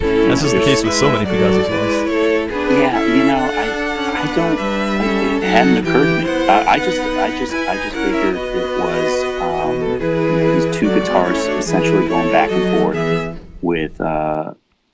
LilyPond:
<<
  \new Staff \with { instrumentName = "violin" } { \time 4/4 \tempo 4 = 144 a'4 cis''4 e''4 d''4~ | d''4 cis''4 b'4 e''4 | fis''2. e''4~ | e''4 fis''4 g''4 fis''4~ |
fis''2 gis''4 fis''8 e''8 | dis''1 | b'2 d''4 cis''4 | b'4 cis''4 dis''4 e''4 | }
  \new Staff \with { instrumentName = "violin" } { \time 4/4 e'4 a'4 b'4 a'4 | b'4 a'4 gis'4 a'4~ | a'2 b'2 | a'2 g'4 c''4 |
b'2. ais'4 | b'2.~ b'8 a'8 | gis'2 fis'4 e'8 fis'8 | gis'4 a'2 gis'4 | }
  \new Staff \with { instrumentName = "viola" } { \time 4/4 cis'4 e'2 fis'4 | e'2 d'4 e'4 | d'1 | cis'4 dis'4 e'2 |
dis'2 e'8 dis'8 e'4 | fis'1 | e'2 a8 b8 cis'8 d'8 | e'2 fis'8 a8 b4 | }
  \new Staff \with { instrumentName = "cello" } { \time 4/4 a,4 a4 gis4 fis4 | gis4 a4 b4 cis'4 | d'4. cis'8 b8 a8 g4~ | g4 fis4 e4 b8 a8 |
b2 e'8 dis'8 cis'4 | b2. b,4 | e2 fis8 gis8 a4 | e4 a8 gis8 fis4 e4 | }
>>